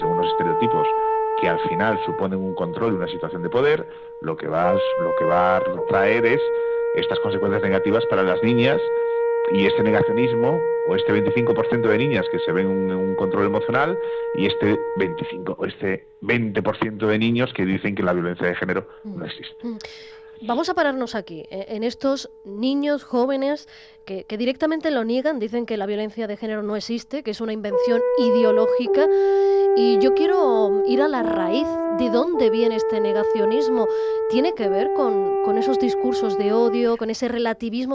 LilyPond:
\new Staff \with { instrumentName = "horn" } { \time 4/4 \tempo 4 = 52 a'2 ais'2 | c''4 ais'2.~ | ais'1~ | ais'4. a'2~ a'8~ |
a'1~ | a'1 | b'4 g'2 e'4 | a'2 g'2 | }